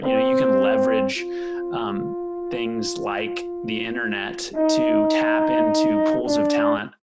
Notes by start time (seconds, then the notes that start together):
0.02 C4
1.14 F4
4.53 D#4
6.24 D4